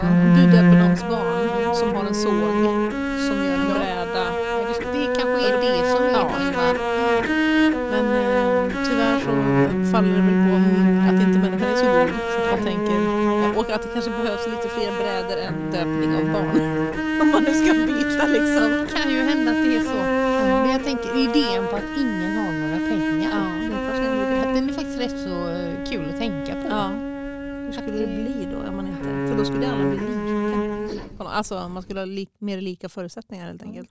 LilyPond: \new Staff \with { instrumentName = "cello" } { \time 4/4 \tempo 4 = 62 f4 ais4 gis4 cis'4 | ais4 b4. cis'16 b16 ais8 dis'8 | b4 cis'8 cis8 fis2 | b8 ais8 gis4 ais2 |
dis4. dis'4 d'4 dis'8~ | dis'8 c'4 ais4 dis'4.~ | dis'8 c'4 cis'2~ cis'8~ | cis'2 cis4 gis4 | }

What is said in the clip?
Ja. Du döper någons barn Mm. som har en såg som gör en Ja. bräda. Nej, det, det kanske är det som är Ja. själva... Men eh, tyvärr så faller det väl på att inte människan är så god. Så att man tänker, eh, och att det kanske behövs lite fler brädor än döpning av barn. om man nu ska byta liksom. Det kan ju hända att det är så. Ja, Men jag tänker idén på att ingen har några pengar. ja det är en fascinerande idé. Att den är faktiskt rätt så eh, kul att tänka på. Ja. Hur skulle det det- bli då? Om man inte, för då skulle alla bli lika. Mm. Alltså man skulle ha lik, mer lika förutsättningar helt enkelt.